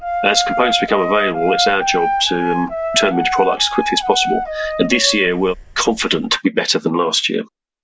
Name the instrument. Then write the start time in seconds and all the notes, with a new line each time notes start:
flute
0.00 F5
0.87 D#5
1.33 F5
1.79 G5
2.23 G#5
2.69 E5
3.11 F#5
3.56 G#5
4.01 F#5
4.45 D#5
4.89 C#5